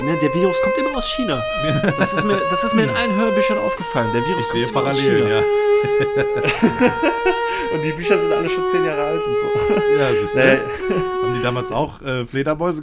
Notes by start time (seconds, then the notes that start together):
0.00 C5
0.93 D#5
1.88 C#5
2.83 C5
3.78 A#4
4.72 G#4
6.57 A#4
8.02 G#4
8.46 F#4
8.91 G#4
10.80 F#4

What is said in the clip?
ne, der Virus kommt immer aus China. Das ist mir, das ist mir in allen Hörbüchern aufgefallen. Der Virus Ich kommt sehe immer aus Parallelen, China. ja. Und die Bücher sind alle schon zehn Jahre alt und so. Ja, siehst du. Haben die damals auch äh, Fledermäuse